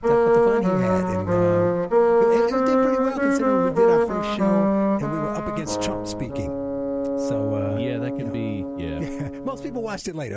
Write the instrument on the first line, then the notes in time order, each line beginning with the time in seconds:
bassoon
0.02 A#3
0.62 F#3
1.25 F3
1.89 A#3
2.50 C4
3.16 C#4
3.39 C4
3.75 A#3
4.07 G#3
4.38 G3
5.00 G#3
5.65 G#2
6.27 C#3